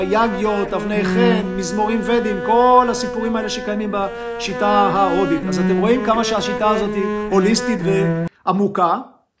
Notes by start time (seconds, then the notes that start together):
0.00 C#4
0.23 B3
0.45 A#3
0.69 G#3
0.94 F#3
1.41 B3
4.01 A#3
4.49 B3
4.96 C#4
5.42 F#3
5.90 G#3
6.15 A3
6.38 B3
6.61 A3
6.85 G#3
7.32 F#3
7.55 B3
7.81 E3